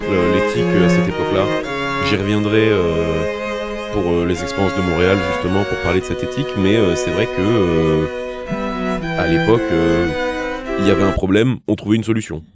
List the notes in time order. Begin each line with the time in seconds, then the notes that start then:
0.00 G#3 D#4 G#4 C5
0.53 F3 F4 C#5
1.08 D#3 F#4 A#4 D#5
1.38 C5
1.63 C#3 G#4 C#5 F5
2.18 G#3 C5 D#5
4.33 C#4 C#5 F5
4.91 B3
5.46 A#3 F#4 F#5
5.98 B3 B4 D#5
8.46 G3 B3 E5
8.72 F#3
8.99 E3 E4 G5
9.54 A3 C5 F#5
10.06 B3 D#4 B4
10.38 C4
10.65 E4 G4 E5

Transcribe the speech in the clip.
L'éthique à cette époque-là, j'y reviendrai euh, pour euh, les expériences de Montréal justement pour parler de cette éthique, mais euh, c'est vrai que euh, à l'époque, il y avait un problème, on trouvait une solution.